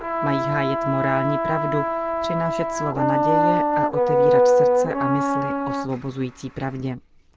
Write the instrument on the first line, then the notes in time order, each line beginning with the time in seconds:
trombone
0.00 E4
2.96 D4
3.92 B3
4.90 C#4